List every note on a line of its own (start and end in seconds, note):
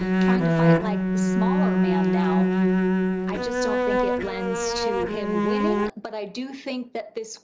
0.00 0.39 F#3
0.39 0.81 E3
0.81 3.34 F#3
3.36 4.21 B3
4.22 5.07 A#3
5.07 5.90 G#3